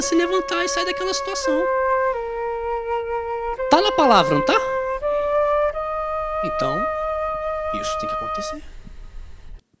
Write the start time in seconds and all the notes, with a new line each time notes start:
0.00 C#5
1.43 C5
2.13 A#4
3.57 C5
5.01 D5
5.72 D#5